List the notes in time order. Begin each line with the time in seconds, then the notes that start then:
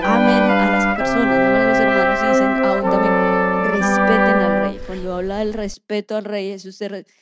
0.00 G3 D4 B4 G5
0.49 F5
0.95 C3 C4 G4 E5
1.92 C4
2.82 F#3 A4 D5
3.76 G3 B3 G4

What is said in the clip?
Amen a las personas, amen a los hermanos y dicen aún también respeten al rey. Cuando habla del respeto al rey, eso se,